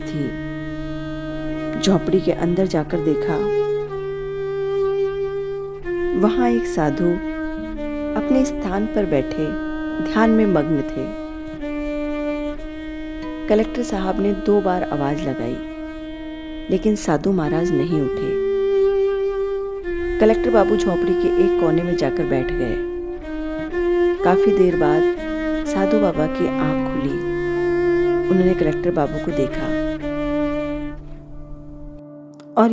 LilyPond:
\new Staff \with { instrumentName = "viola" } { \time 4/4 \tempo 4 = 62 dis'2. gis'4 | g'2 f'4 dis'4 | d'4 dis'2. | d'4 dis'2.~ |
dis'2 f'8 g'4.~ | g'8 f'2.~ f'8 | dis'8 f'8 g'8 f'8 dis'8 d'8 c'4 | f'2 dis'16 d'16 dis'8 d'4 | }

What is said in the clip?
थी। झोपड़ी के अंदर जाकर देखा, वहाँ एक साधु अपने स्थान पर बैठे, ध्यान में मग्न थे। कलेक्टर साहब ने दो बार आवाज़ लगाई, लेकिन साधु महाराज नहीं उठे। कलेक्टर बाबू झोपड़ी के एक कोने में जाकर बैठ गए। काफ़ी देर बाद साधु बाबा की आँख खुली। उन्होंने कलेक्टर बाबू को देखा और